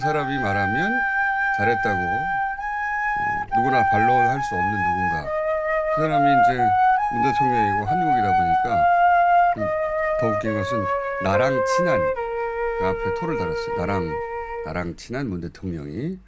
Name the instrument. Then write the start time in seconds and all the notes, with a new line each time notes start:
flute
0.00 G5
2.57 G#5
3.50 G5
4.34 G#5
5.22 D#5
6.09 F5
6.56 F#5
6.96 G#5
7.84 F#5
8.68 F5
9.56 D#5
10.43 C#5
11.32 C5
12.15 A#4